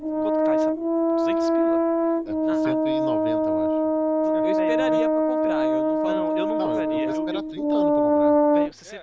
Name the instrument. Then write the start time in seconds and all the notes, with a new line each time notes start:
horn
0.00 D#4
0.76 E4
2.24 D#4
7.56 D4